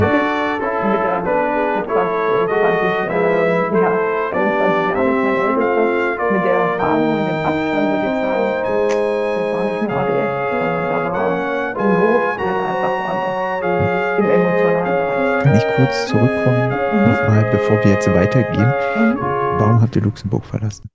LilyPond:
<<
  \new Staff \with { instrumentName = "trumpet" } { \time 4/4 \tempo 4 = 97 d''4 a'4 b'4 cis''4 | dis''4 e''4 c''4 d''4 | e''4 f''4 d''4 g''4~ | g''2 gis''2 |
f''2 fis''4 gis''4 | ais''2 f''4 dis''4 | f''4 g''4 gis''4 f''4 | dis''2 f''4 cis''4 | }
  \new Staff \with { instrumentName = "horn" } { \time 4/4 a'2~ a'8 gis'8 a'4~ | a'4 b'4 a'4 g'4~ | g'4 f'4 ais'2~ | ais'4 c''2. |
cis''2. b'4 | ais'8 c''8 cis''2 c''4 | cis''4 dis''8 cis''8 dis''4 cis''4 | c''2 cis''4 gis'4 | }
  \new Staff \with { instrumentName = "trombone" } { \time 4/4 fis'4 e'4 d'4 e'4 | fis'4 e'2 d'4 | c'2 f'4 dis'4~ | dis'1 |
gis'2 cis'4 f'4 | fis'2 gis'2~ | gis'4 ais'4 gis'2~ | gis'2. f'4 | }
  \new Staff \with { instrumentName = "tuba" } { \time 4/4 d'4 cis'4 b4 a4 | gis8 fis8 gis4 a4 b4 | c'4 a4 ais4 dis4 | dis'8 d'8 c'8 ais8 gis2 |
cis4 b4 ais4 gis4 | fis2 f8 fis8 gis4 | cis'8 c'8 cis'8 ais8 c'4 cis'4 | gis2 cis'4 cis4 | }
>>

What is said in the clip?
Heute mit der, mit quasi 20, ähm, ja, 23 Jahre ist mein Ältester, mit der Erfahrung und dem Abstand würde ich sagen, das war nicht nur ADS, sondern da war ein Großteil einfach woanders. Ja. Im emotionalen Bereich. Kann ich kurz zurückkommen, Mhm. nochmal, bevor wir jetzt weitergehen? Mhm. Warum habt ihr Luxemburg verlassen?